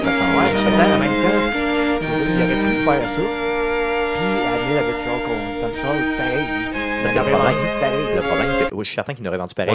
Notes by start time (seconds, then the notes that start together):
0.00 A#3 C#4 A#4 F5
0.28 G#3
0.51 G3 D#4 D#5
1.01 G#3 C5 F5
1.52 A#3 D4 A#4
2.00 D#3 D#4 G5
2.27 F3
2.50 G3
2.75 D#3
3.00 A#3 D4 F5
5.72 D#4 G5
6.71 G#3 C5 G#5
7.20 G#4 D#5
8.20 C#4 C#5 F5
8.46 C5